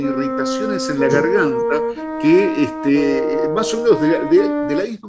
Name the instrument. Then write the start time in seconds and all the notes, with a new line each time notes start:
bassoon
0.00 C4
0.97 A#3
1.95 D#4
2.92 D#3
3.88 D#4
4.35 D4